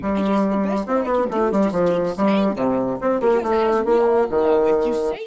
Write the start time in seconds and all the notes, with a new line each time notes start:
0.02 G3
0.86 C4
1.04 B3
1.31 A3
1.51 G3
1.71 F3
2.17 G3
2.55 C3
3.01 C4
3.20 A#3
3.42 A3
3.84 A#3
4.30 D#3